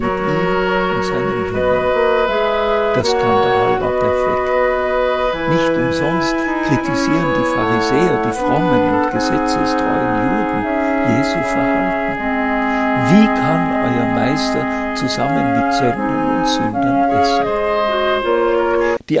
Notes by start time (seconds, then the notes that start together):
0.00 F#3 F#4 A#4 C#5
1.52 B3 B4 D#5
1.94 A#3
2.26 G#3 G#4 E5
3.01 A#3 F#4 C#5 F#5
3.80 B3 B4 D#5
5.32 E3 E4 G#5
6.10 E4
6.46 D#4
6.83 C#4 C#5
7.20 B3
7.58 A3 F#5
8.34 B3 D4 B4
8.91 A4
9.10 C4 D#4 G#4
10.62 C#4 E5
11.41 C#3 C#4
12.16 G#3 C4 D#5
15.19 C#4 F5
15.95 C4 D#4 G#5
16.71 C#4 F5
17.07 G#4 C#5
17.42 G#3 C5 D#5
17.87 F#4
18.21 A#3 F4 C#5
18.57 A#4
18.80 G#4